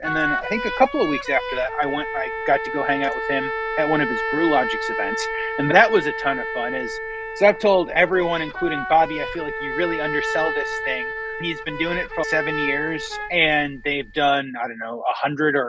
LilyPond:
\new Staff \with { instrumentName = "oboe" } { \time 4/4 \tempo 4 = 144 fis'4 b'4 cis''4 b'4 | a'1~ | a'1~ | a'1~ |
a'2.~ a'8 b'8~ | b'8 fis'4 b'4 a'4.~ | a'1 | b'4 a'2~ a'8 gis'8 | }